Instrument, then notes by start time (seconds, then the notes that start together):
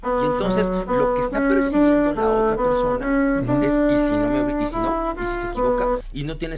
bassoon
0.03 B3
0.42 F#3
0.86 B3
1.31 C#4
1.71 D4
2.15 A3
2.56 B3
2.99 C#4
3.46 D4
4.72 E4
5.15 F4
5.54 B3